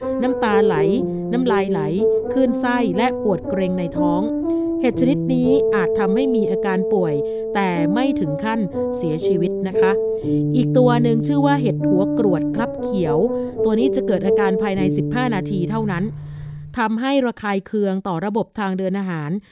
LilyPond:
\new Staff \with { instrumentName = "tuba" } { \time 4/4 \tempo 4 = 122 c'8 b8 a8 g8 f4 g4 | a8 b8 c'4 b4 cis'4 | d'4 e'4 e4 a4~ | a2.~ a8. d'16~ |
d'8. cis'4 b4 g4 a16~ | a8. d2.~ d16 | d'4. cis'8 b8 ais8 b8 a8 | g4 a4 d2 | }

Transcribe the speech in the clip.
น้ำตาไหลน้ำลายไหลคลื่นไส้และปวดเกรงในท้องเห็ดชนิดนี้อาจทำให้มีอาการป่วยแต่ไม่ถึงขั้นเสียชีวิตนะคะอีกตัวหนึ่งชื่อว่าเห็ดหัวกรวดคลับเขียว ตัวนี้จะเกิดอาการภายใน 15 นาทีเท่านั้น ทำให้ระคายเคืองต่อระบบทางเดินอาหาร